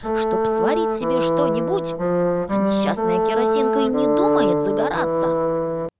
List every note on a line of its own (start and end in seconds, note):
0.03 1.00 A3
1.00 1.98 E3
1.98 2.47 F3
2.48 2.95 G3
2.95 3.91 A3
3.91 4.90 D3
4.92 5.89 E3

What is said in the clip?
чтоб сварить себе что-нибудь, а несчастная керосинка и не думает загораться.